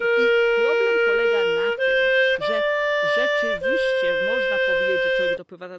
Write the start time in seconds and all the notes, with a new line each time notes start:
0.00 A#4
1.77 C5
2.40 D5
3.60 C5